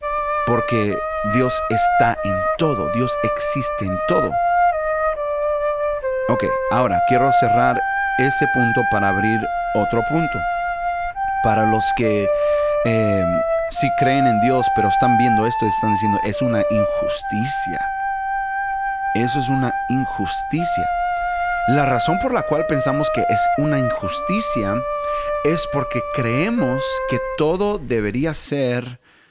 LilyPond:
\new Staff \with { instrumentName = "flute" } { \time 4/4 \tempo 4 = 70 d''4 dis''4 f''8 dis''8 d''4~ | d''8 dis''8 f''8 dis''8 d''4 c''4 | f''4 g''2 f''4~ | f''4 g''4 d''4 e''4 |
f''4 g''4 a''4 d''4 | g''1 | f''2 dis''4 f''8 dis''8 | d''2. c''4 | }